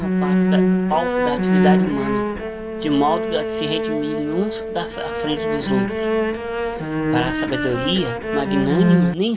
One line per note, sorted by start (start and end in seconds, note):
0.01 0.92 F#3
0.92 1.37 B3
1.37 1.84 F#3
1.89 2.36 G#3
2.39 4.91 A3
4.91 5.37 A#3
5.37 5.60 A3
5.65 5.88 G3
5.88 6.34 A3
6.34 6.79 A#3
6.79 7.26 D#3
7.26 7.50 D#4
7.51 7.72 D4
7.72 7.95 C4
7.98 8.21 A#3
8.22 8.45 A3
8.45 8.68 G3
8.68 9.14 F3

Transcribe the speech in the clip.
ao palco da, atividade humana, de modo a se redimirem uns da frente dos outros. Para a sabedoria magnânima, nem